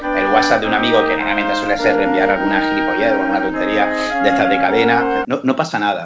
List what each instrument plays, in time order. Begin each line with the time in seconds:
0.00 bassoon B3, clarinet D4, oboe D5, flute G5
0.60 bassoon C4, clarinet D#4, oboe G4, flute D#5
0.88 bassoon A#3
1.19 bassoon G#3, oboe C5, flute F5
1.77 bassoon A#3, clarinet D4, oboe A#4
2.34 bassoon D#4, clarinet D#4, flute G5
2.93 bassoon C#4
3.51 bassoon C4, oboe G#4, flute D#5
4.09 bassoon C#4, clarinet C#4, flute F5
4.66 bassoon A#3, oboe A#4, flute F#5
4.99 oboe C5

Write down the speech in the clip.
el WhatsApp de un amigo que normalmente suele ser reenviar alguna gilipollez o alguna tontería de estas de cadena. No, no pasa nada.